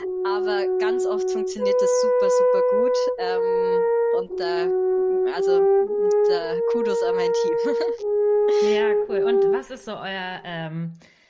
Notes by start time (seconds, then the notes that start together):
0.00 F#4
1.58 B4
3.18 A#4
4.30 F#4
5.34 G4
5.86 G#4
6.40 A#4
7.99 G#4
9.08 G4